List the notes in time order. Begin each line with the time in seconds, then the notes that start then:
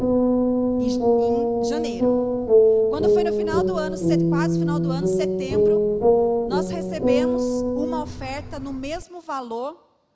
0.00 B3
1.00 A#3
2.00 B3
2.47 A3
2.99 G#3
3.52 F#3
4.00 E3
5.00 F#3
5.50 G#3
6.01 A#3
6.50 F#3
7.01 B3